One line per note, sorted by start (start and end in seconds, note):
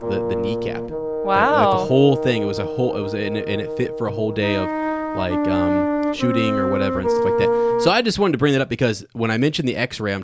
0.00 0.88 A#2
0.88 4.40 D#3
4.40 5.28 D#4
5.28 6.16 D4
6.18 7.02 C4
7.02 7.91 A#3